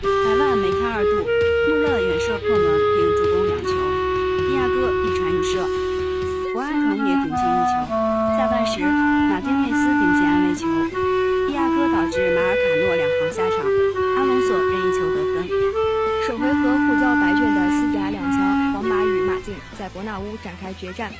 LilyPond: \new Staff \with { instrumentName = "clarinet" } { \time 4/4 \tempo 4 = 99 g'4. gis'8 ais'2 | gis'2 fis'2~ | fis'2. d'8 cis'8 | b4 a4. d'4 cis'8 |
d'4. e'8 fis'4 e'4 | b'2 a'8 g'8 fis'4~ | fis'4. g'8 a'4 d'4~ | d'2 cis'4 fis'4 | }